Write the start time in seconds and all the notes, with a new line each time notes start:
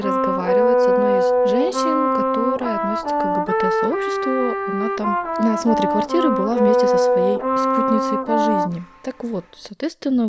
0.00 C4
0.45 B3
1.72 C4
2.63 E4
3.04 D4
3.47 A4
3.91 G4
5.03 F4
5.24 E4
5.65 D4
6.07 C4
6.52 B3
7.40 C4
8.26 D4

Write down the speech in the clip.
разговаривает с одной из женщин, которая относится к ЛГБТ-сообществу. Она там на осмотре квартиры была вместе со своей спутницей по жизни. Так вот, соответственно,